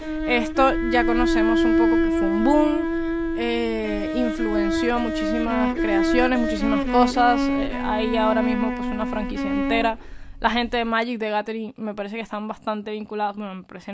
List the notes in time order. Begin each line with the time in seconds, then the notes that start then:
0.00 D#4
0.54 E4
3.83 D#4
4.37 E4
4.94 D#4
5.47 B3
5.76 E4
6.33 D#4
6.59 C#4
6.85 B3
7.14 C#4
7.70 B3
9.34 C#4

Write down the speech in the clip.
esto ya conocemos un poco que fue un boom, eh, influenció muchísimas creaciones, muchísimas cosas. Eh, hay ahora mismo pues una franquicia entera. La gente de Magic, de Gathering, me parece que están bastante vinculadas, bueno, me parece